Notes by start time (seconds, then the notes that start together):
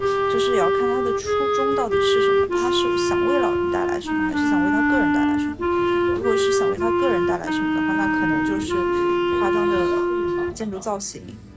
0.00 G4
1.23 G#4
1.88 G4
2.48 F4
4.03 D#4
4.31 D4
5.58 F4
6.20 G4
6.76 F4
7.44 D#4
8.66 F4